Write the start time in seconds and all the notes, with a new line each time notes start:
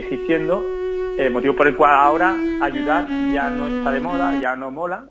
0.01 F#4
2.03 E4
2.72 D4
3.07 C#4
3.40 B3
4.09 C#4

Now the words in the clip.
existiendo, eh, motivo por el cual ahora ayudar ya no está de moda, ya no mola,